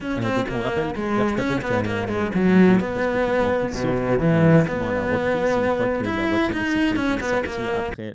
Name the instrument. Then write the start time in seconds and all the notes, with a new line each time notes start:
cello
0.00 C#4
0.22 C4
0.48 A#3
0.95 G#3
1.37 C#4
1.61 B3
1.85 A#3
2.08 G#3
2.34 F#3
2.80 B3
3.74 B2
4.19 E3
4.67 B3
6.05 E4
6.52 D#4
6.96 C#4
7.20 B3
7.45 A#3